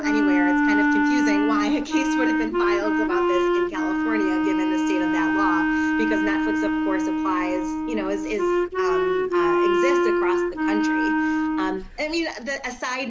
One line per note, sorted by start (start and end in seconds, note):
0.00 1.86 D4
1.88 2.50 D#4
2.50 2.80 F4
2.80 3.08 D#4
3.08 3.70 F4
3.70 8.34 D#4
8.36 8.67 F4
8.72 9.28 F#4
9.28 10.52 F4
10.52 11.76 D#4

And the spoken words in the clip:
anywhere, it's kind of confusing why a case would have been filed about this in California given the state of that law. Because Netflix, of course, applies, you know, is is um, uh, exists across the country. Um, I mean, the, a side